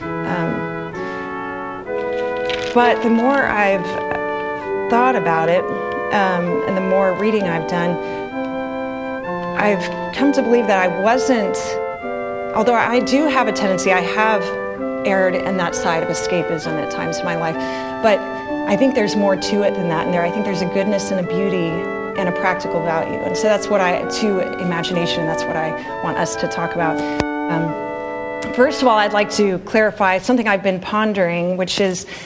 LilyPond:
<<
  \new Staff \with { instrumentName = "trumpet" } { \time 4/4 \tempo 4 = 65 b'4 a'4 b'4 cis''4 | d''4 b'4 d''4 c''4 | g''2 a''4 g''4 | f''2 e''4 d''4 |
e''4 fis''4 g''4 a''4~ | a''4 g''2 e''4 | d''8 e''4. fis''4 d''4 | a''8 g''8 fis''4 e''2 | }
  \new Staff \with { instrumentName = "horn" } { \time 4/4 gis'4 fis'4 e'2 | a'4 g'4 b'4 a'4 | g'4 c''2 b'4 | c''4 d''4 c''4 b'4 |
c''2 d''4 e''4 | d''8 a'8 b'2 a'4~ | a'8 b'8 a'8 g'8 fis'2 | a'2 b'4 a'4 | }
  \new Staff \with { instrumentName = "trombone" } { \time 4/4 e'4 cis'4 b4 a4 | d'4. e'8 f'4 e'4 | d'4 e'4 f'8 e'8 d'4 | a'4 g'2.~ |
g'4 a'4 g'2 | fis'4 d'2 cis'4 | d'4. cis'4. d'4 | e'4 d'2 cis'4 | }
  \new Staff \with { instrumentName = "tuba" } { \time 4/4 e4 fis4 gis4 a4 | fis4 g4 gis4 a4 | b4 c'4 f4 g4 | a4 b4 c'4 g4 |
c'4 b8 a8 b4 c'4 | d'4 g2 a8 g8 | fis8 g8 a4 ais4 b4 | cis'4 d'4 gis4 a4 | }
>>